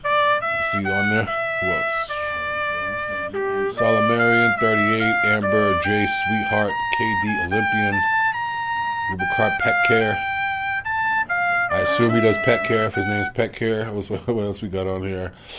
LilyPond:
\new Staff \with { instrumentName = "trumpet" } { \time 4/4 \tempo 4 = 144 d''4 e''4 fis''4 e''4~ | e''4 d''2. | g'4 d''4 f''4 e''4 | f''4 d''4 g''2 |
ais''4. gis''8 g''4 a''4 | ais''2 g''4 f''4 | g''2 a''4 f''4 | d''4 e''2 fis''4 | }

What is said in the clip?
See you on there. Who else? Solomarian, 38, Amber, J, Sweetheart, KD, Olympian, Rubicart Pet Care. I assume he does pet care if his name's Pet Care. What's- What else we got on here?